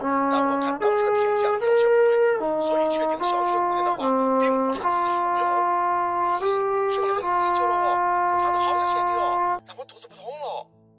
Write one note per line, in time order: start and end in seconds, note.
0.00 0.80 C#4
0.80 1.60 G#4
1.60 2.39 A#4
2.39 3.19 D#4
3.19 3.99 F4
3.99 4.79 C4
4.83 6.41 F4
6.41 7.21 G4
7.21 9.59 F4